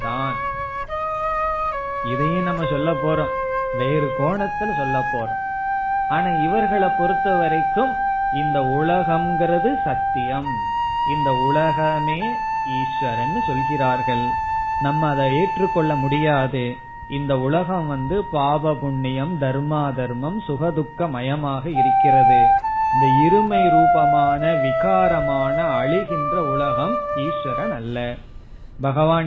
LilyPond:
\new Staff \with { instrumentName = "flute" } { \time 4/4 \tempo 4 = 69 cis''4 dis''4 cis''4 c''4~ | c''4 gis''4 g''2~ | g''1 | ais''2 a''2~ |
a''2. ais''4~ | ais''1~ | ais''4 g''4 a''4 f''4 | e''2 d''2 | }